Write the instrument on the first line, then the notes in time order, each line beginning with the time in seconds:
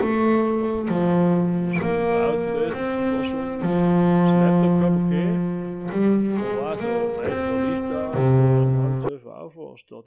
double bass
0.00 A3
0.88 F3
1.81 A#3
2.73 C4
3.62 F3
5.91 G3
6.36 G#3
6.79 A#3
7.28 C4
8.13 C3